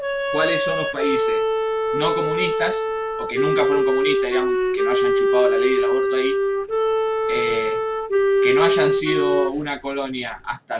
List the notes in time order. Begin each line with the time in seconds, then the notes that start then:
0.00 C#5
0.96 A4
3.34 G4
4.29 F#4
4.76 G4
6.68 A4
8.10 G4
9.02 F#4